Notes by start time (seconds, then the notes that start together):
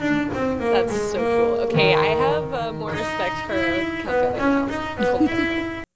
0.00 D4
0.33 C4
0.59 A#3
0.90 G#3
1.17 A#3
1.74 D#3
2.93 D#4
3.49 E4
4.06 B3
4.38 C#4
4.68 D#4
4.97 B3
5.26 E4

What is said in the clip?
Mm-hmm. That's so cool. Okay, I have uh, more respect for uh, Calcutta now. Kolkata.